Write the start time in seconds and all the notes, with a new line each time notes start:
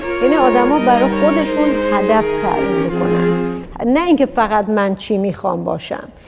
0.00 A#3 F4 A#4 C#5
0.39 G#3
0.72 G3 D#4 D#5
1.11 C#5
1.45 G#3 C5
1.85 G#4
2.18 D#3 A#4
2.55 C#4 G4
2.87 F3 C4 F4 G#4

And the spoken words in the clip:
یعنی آدما برای خودشون هدف تعیین بکنن. نه اینکه فقط من چی می‌خوام باشم.